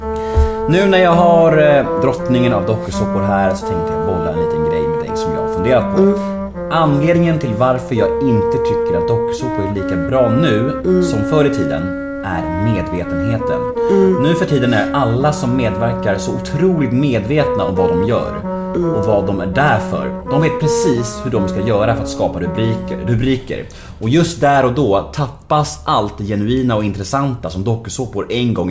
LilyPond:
\new Staff \with { instrumentName = "bassoon" } { \time 4/4 \tempo 4 = 83 a4. g8 f8 e8 f4 | g4 a4 ais4 a4 | g4 f2 ais4~ | ais4 dis'8 cis'8 c'4 cis'4~ |
cis'4 dis'4 cis'8 b8 ais8 b8 | cis'4 fis2. | b8 ais8 gis8 fis8 e4 fis4 | b8 ais8 gis8 fis8 cis4 fis4 | }